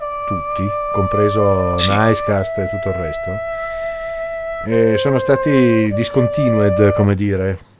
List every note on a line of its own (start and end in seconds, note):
0.00 2.33 D5
2.33 4.68 E5
4.70 5.87 C5
5.89 7.04 D5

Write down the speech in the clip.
tutti, compreso sì. Nicecast e tutto il resto, eh, sono stati discontinued, come dire,